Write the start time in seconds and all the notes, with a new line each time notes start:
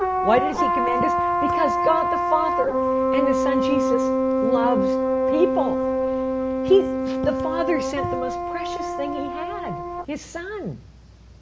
0.00 F#4
0.56 F4
2.69 C4
7.94 F4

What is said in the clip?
Why does he command us? Because God the Father and his son Jesus loves people. He, the Father sent the most precious thing he had, his son.